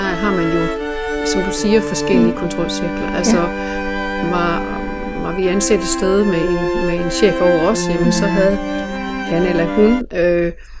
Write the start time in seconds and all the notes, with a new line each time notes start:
0.00 C#4 E4 A4 E5
0.77 D4 F#5
1.58 D3 A5
2.33 G3 B4 G5
5.41 C4 E4 C5
6.17 F4 A5
6.95 C4 E4 G5
7.72 F3 F4 A5
8.12 E4
8.49 G3 D4 G5
8.89 C4
9.24 D4 B4
9.67 F5